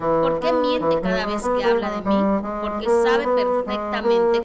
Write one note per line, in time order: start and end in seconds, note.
0.00 0.39 E3
0.39 0.80 B3
0.80 1.00 E3
1.02 1.21 F#3
1.21 1.41 G#3
1.41 1.62 B3
1.62 1.81 A#3
1.81 2.01 G#3
2.04 2.42 G3
2.42 2.82 G#3
2.84 3.22 A#3
3.22 3.62 B3
3.66 4.01 G#3
4.01 4.42 A#3